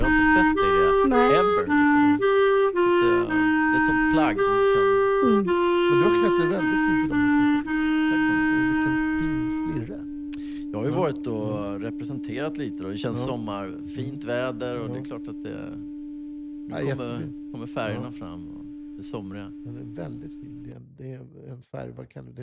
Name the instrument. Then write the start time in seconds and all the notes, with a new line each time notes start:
clarinet
0.01 D#4
0.55 G4
1.10 G#4
1.66 D4
2.18 G4
2.72 F4
3.26 D#4
4.35 G4
5.44 F4
6.55 D#4
7.08 D4
7.64 D#4
9.81 D4